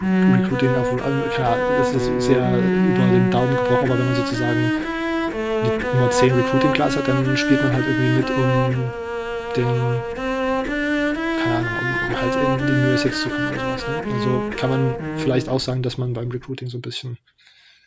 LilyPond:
\new Staff \with { instrumentName = "cello" } { \time 4/4 \tempo 4 = 124 fis4 b4 ais4 b4 | b,4 fis2 b4 | cis'4 dis'4 e'4 a4 | b4 c'4 cis'4 d'4 |
dis'4 c'4 ais2~ | ais4 c'4 d'4 e'4 | f'4 c'4 d'4 dis'8 d'8 | c'8 ais8 gis4 ais4 dis4 | }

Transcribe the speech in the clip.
Recruiting, auf, keine Ahnung, das ist sehr über den Daumen gebrochen, aber wenn man sozusagen die Nummer 10 Recruiting Class hat, dann spielt man halt irgendwie mit, um den, keine Ahnung, um, um halt in die New Six zu kommen oder sowas. Ne? Also kann man vielleicht auch sagen, dass man beim Recruiting so ein bisschen